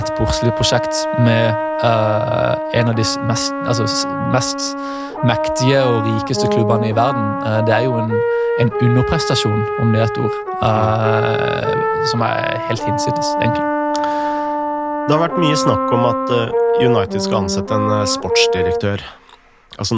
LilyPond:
\new Staff \with { instrumentName = "trombone" } { \time 4/4 \tempo 4 = 102 dis'1~ | dis'4 cis'2.~ | cis'8. dis'4 cis'4 gis4 cis'16~ | cis'8. dis'4 ais'4 gis'4~ gis'16~ |
gis'4.~ gis'16 fis'4 gis'4 a'16~ | a'8. e'4 d'2~ d'16~ | d'2 c'2 | ais4 g4 c'4 ais4 | }